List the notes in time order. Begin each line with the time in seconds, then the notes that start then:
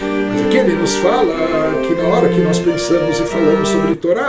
0.00 G3 A#3 D4 G4
0.32 C4 A4
0.63 D4 G4 A#4
1.30 A3 C4 F4 C5
1.64 G4
1.98 F3 F4 A4
2.63 A#3 A#4 D5
3.29 G3 G4 E5